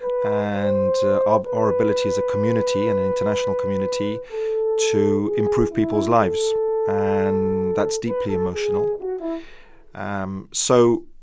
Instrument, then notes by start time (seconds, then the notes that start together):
horn
0.00 B4
0.52 C5
1.45 B4
4.30 A4
5.23 G#4
5.70 E4
6.17 A4
8.06 B4
8.28 A4
8.52 G#4
8.99 F#4
9.20 E4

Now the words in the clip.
and uh, our, our ability as a community and an international community to improve people's lives. And that's deeply emotional. Um, so,